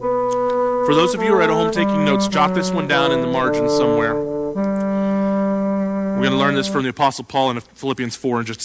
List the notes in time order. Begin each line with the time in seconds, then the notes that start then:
0.00 B3
1.16 A3
1.73 G3
2.31 F#3
2.87 E3
3.42 D3
4.53 G3